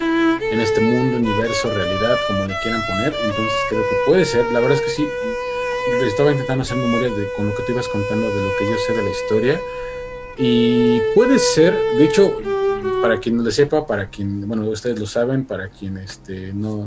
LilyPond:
\new Staff \with { instrumentName = "violin" } { \time 4/4 \tempo 4 = 145 e'4 a'2 b'8 cis''8 | d''2 e''4. d''8 | cis''4 b'4 ais'2 | b'1 |
cis''4 b'2.~ | b'1~ | b'4 a'2 b'4 | a'2 g'4 fis'4 | }